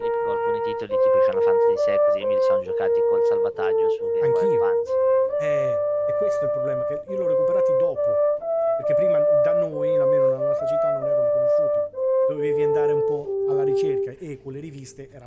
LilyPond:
\new Staff \with { instrumentName = "horn" } { \time 4/4 \tempo 4 = 136 ais'2 c''4 ais'4 | d''4 c''4 ais'2 | a'4 ais'2 c''4 | d''1 |
c''2 d''4 e''4 | d''2 c''4. d''8 | e''4 d''2 c''4 | a'2 g'2 | }